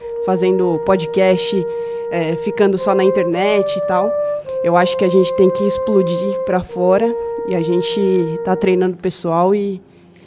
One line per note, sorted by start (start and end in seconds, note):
0.00 2.76 A#4
2.76 3.32 C5
3.33 4.44 D5
4.44 6.67 C5
6.69 8.88 A#4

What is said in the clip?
fazendo podcast, é, ficando só na internet e tal. Eu acho que a gente tem que explodir para fora e a gente está treinando o pessoal e